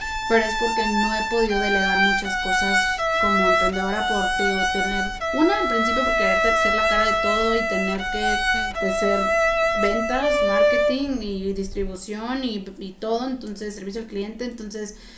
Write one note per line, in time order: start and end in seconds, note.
0.00 1.48 A5
1.49 2.23 G5
2.24 2.98 F#5
2.98 3.72 E5
3.72 5.20 F#5
5.20 7.98 E5
7.98 8.72 F#5
8.74 10.22 E5
10.22 10.96 D5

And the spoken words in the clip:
pero es porque no he podido delegar muchas cosas como emprendedora por tener una al principio por querer ser la cara de todo y tener que pues ser ventas, marketing y distribución y, y, todo, entonces servicio al cliente, entonces